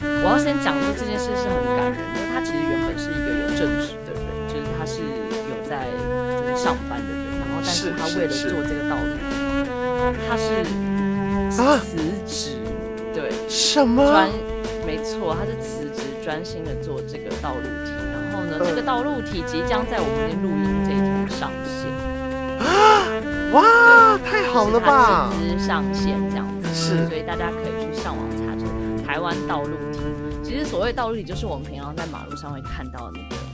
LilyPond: \new Staff \with { instrumentName = "cello" } { \time 4/4 \tempo 4 = 62 d'8 cis'8 b4 e'4 d'4 | a2 b4 cis'4 | d'4. cis'8 b8 a8 g4 | a1~ |
a2 d'2 | b8 a8 g4 c'4. b16 a16 | d'8 c'8 b8 a8 g4. e8 | a4 a,4 d2 | }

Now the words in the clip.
我要先讲，这这件事是很感人，就是他其实原本是一个有正职的人，就是他是有在就是上班的人，然后但是他为了做这个道路题，他是辞职。啊对，什么？专，没错，他是辞职专心的做这个道路题。然后呢，呃、这个道路题即将在我们今天录音这一天上线。啊！哇，太好了吧！集资上线这样子，是，所以大家可以去上网查，就是台湾道路题。其实所谓道路题，就是我们平常在马路上会看到的那个。